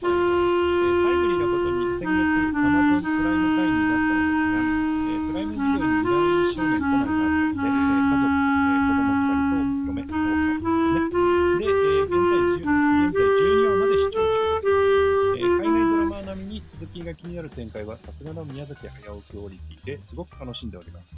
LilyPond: \new Staff \with { instrumentName = "clarinet" } { \time 4/4 \tempo 4 = 119 f'1 | dis'4 d'4 dis'2~ | dis'2. cis'8 dis'8 | f'4 dis'8 cis'8 dis'4 cis'4~ |
cis'1 | dis'4 e'4 f'4 g'4 | f'4 d'4 g'2 | a'4 g'4. f'8 e'4 | }